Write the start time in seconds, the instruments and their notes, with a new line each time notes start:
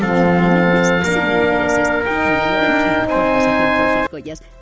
0.00 double bass F3, horn C4, trumpet A4, oboe F5
1.02 double bass A#3, horn D4, trumpet A#4
2.05 horn D#4, double bass D#4, oboe G5
2.57 double bass D4
3.06 double bass C4, trumpet C5, oboe G#5